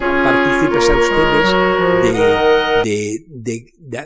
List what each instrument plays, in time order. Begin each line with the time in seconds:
0.00 bassoon C#4, clarinet F4, oboe G#4, flute C#5
0.70 bassoon A#3, oboe A#4
1.10 bassoon G#3
1.42 bassoon F#3, clarinet F#4
1.78 bassoon F3
2.12 bassoon D#3, clarinet A#4, oboe D#5, flute F#5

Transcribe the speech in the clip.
partícipes a ustedes de, de,